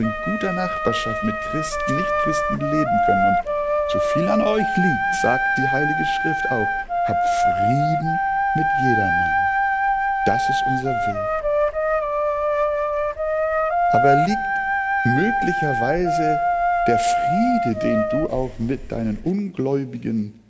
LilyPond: \new Staff \with { instrumentName = "flute" } { \time 4/4 \tempo 4 = 105 dis''2. d''4~ | d''8 dis''8 f''4 d''2 | g''1 | f''2 g''2~ |
g''2. f''8 dis''8 | d''8 dis''8 d''2 dis''4 | f''4 g''2. | f''2. dis''4 | }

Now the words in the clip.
in guter Nachbarschaft mit Christen, Nicht-Christen leben können. Und so viel an euch liegt, sagt die Heilige Schrift auch, habt Frieden mit jedermann. Das ist unser Weg. Aber liegt möglicherweise der Friede, den du auch mit deinen ungläubigen